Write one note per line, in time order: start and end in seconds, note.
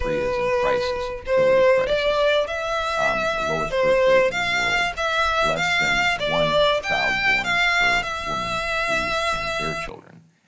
0.00 1.23 B4
1.25 1.87 C5
1.87 2.47 D5
2.47 3.70 E5
3.71 4.31 C5
4.31 4.93 F5
4.97 5.56 E5
5.56 6.17 F5
6.19 6.80 D5
6.83 7.43 G5
7.43 8.02 F5
8.02 9.88 E5